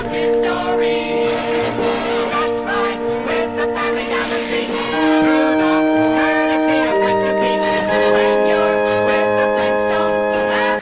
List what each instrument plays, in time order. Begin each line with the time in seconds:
0.00 tuba A#3, trombone D4, horn A#4, trumpet F5
4.90 trombone D#4, tuba D#4, trumpet G5
6.88 tuba G3, trumpet A#5
7.87 tuba G#3, horn C5, trumpet G#5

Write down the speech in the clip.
of history. Let's ride with the family down the street through the courtesy of Fred and Pete. When you're with the Flintstones, have